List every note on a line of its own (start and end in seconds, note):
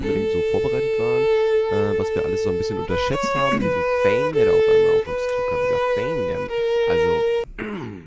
0.02 2.88 A4
2.88 3.12 B4
3.12 3.60 C#5
3.60 4.32 B4
4.33 5.05 A4
5.06 6.48 B4
6.48 7.44 A#4